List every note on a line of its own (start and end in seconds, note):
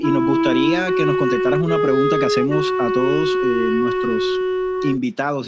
0.00 0.83 E4
0.83 1.64 F#4
1.64 2.47 G#4
2.47 4.97 F#4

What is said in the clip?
y nos gustaría que nos contestaras una pregunta que hacemos a todos eh, nuestros invitados